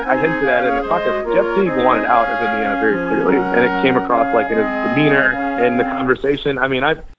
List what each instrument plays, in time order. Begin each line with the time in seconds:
0.00 bassoon C4, clarinet D#4, flute G#5
0.07 oboe G#4
0.43 bassoon C#4, clarinet C#4, flute F5
0.64 clarinet G#4, oboe C#5
0.82 bassoon G#3, oboe C5, flute D#5
1.06 clarinet F#4
1.23 bassoon A#3, clarinet F4, oboe A#4, flute C#5
1.64 bassoon C4, clarinet D#4, oboe G#4, flute D#5
2.05 clarinet C#4, bassoon C#4, flute F5
2.88 bassoon F3, flute G#5
3.26 bassoon F#3, oboe A#4, flute F#5
4.09 bassoon C#3, oboe G#4, flute F5
4.48 bassoon G#3, clarinet C4, flute D#5
5.30 bassoon C#3, clarinet C#4, flute F5
5.69 clarinet C4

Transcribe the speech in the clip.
I hinted at it in the podcast. Jeff Teague wanted out of Indiana very clearly, and it came across like in his demeanor in the conversation. I mean, I